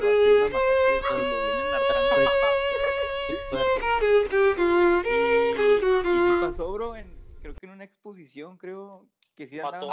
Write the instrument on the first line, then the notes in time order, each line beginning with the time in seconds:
violin
0.00 G#4
0.51 C5
1.02 C#5
3.54 C5
3.81 A#4
4.00 G#4
4.31 G4
4.57 F4
5.04 A#4
5.56 G#4
5.81 F#4
6.04 F4